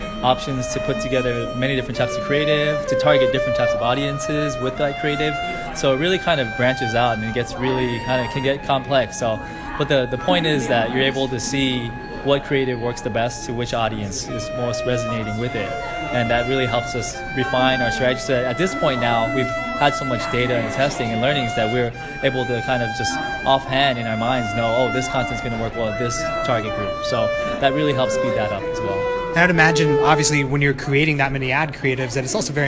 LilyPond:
\new Staff \with { instrumentName = "violin" } { \time 4/4 \tempo 4 = 63 dis''2 d''4 c''8 d''8 | dis''4 f''4 g''2 | ais''4 gis''2.~ | gis''2. dis''4 |
f''2 g''4 e''4~ | e''2 f''4 g''4~ | g''4 f''2 e''4 | d''4 c''4 b'4 a'4 | }